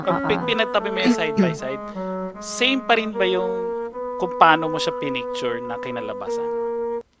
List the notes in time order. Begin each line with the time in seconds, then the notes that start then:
0.02 C#4
0.38 B3
0.78 A3
1.58 G#3
1.94 F#3
2.33 G#3
3.12 A#3
3.91 B3
6.24 A#3